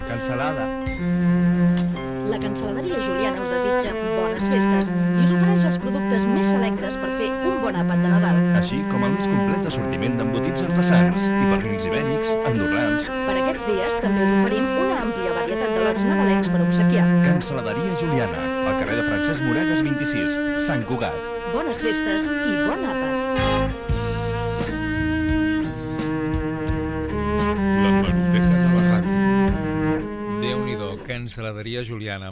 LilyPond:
\new Staff \with { instrumentName = "cello" } { \time 4/4 \tempo 4 = 62 c'4 f4 c4 c'8 b8 | a8 g8 f4 g4 c'4 | f4 g4 c4 f8 g8 | a4 d'8 c'8 ais8 g8 c'8 ais8 |
a8 g8 f4 ais4 c'8 d'8 | dis'8 d'4 ais4 dis'8 d'8 c'8~ | c'8 ais4 dis'4 dis4. | gis8 g8 f4 g8 dis8 gis4 | }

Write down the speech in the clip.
cancelada. La cancel·laderia Juliana us desitja bones festes i us ofereix els productes més selectes per fer un bon àpat de Nadal. Així com el més complet assortiment d'embotits artesans i pernils ibèrics, andorrans, Per aquests dies també us oferim una àmplia varietat de lots nadalencs per obsequiar. canceladeria Juliana, al carrer de Francesc Moragas 26, Sant Cugat. Bones festes i bon àpat. La Maroteca de la Ràdio. Déu-n'hi-do, cancel·laderia Juliana.